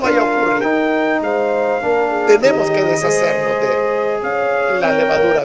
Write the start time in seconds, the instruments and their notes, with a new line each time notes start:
0.00 tuba D4, trombone F4, horn A#4, trumpet F5
0.60 tuba D#4, trombone D#4, trumpet G5
1.20 tuba G#3, horn C5, trumpet F5
1.81 tuba A#3, trombone D4, horn A#4
2.09 horn G#4
2.41 tuba D#3, trombone D#4, horn G4, trumpet D#5
3.01 tuba G#3, trombone G#4, horn C5
4.22 tuba C#4, horn C#5, trumpet F5
4.81 tuba C4, trombone A#4, trumpet G5
5.14 tuba A#3